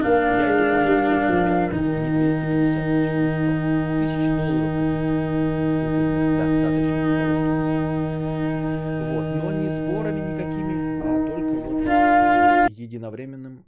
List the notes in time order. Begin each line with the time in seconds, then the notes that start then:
0.00 A#3 D4 A#4 F5
0.43 G#3
0.84 G3
1.28 F3
1.71 D#3 D#4 G5
11.00 D#4
11.84 D4 F4 F5